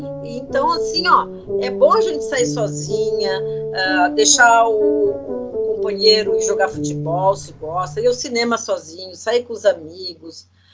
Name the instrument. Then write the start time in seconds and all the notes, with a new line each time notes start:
tuba
0.00 C#4
0.50 B3
0.73 A3
0.95 F#3
1.47 G3
1.92 A3
2.38 D3
2.89 A3
3.85 D4
4.31 C#4
4.80 D4
5.04 C#4
5.27 B3
5.52 A3
5.76 G3
6.25 A3
6.73 D3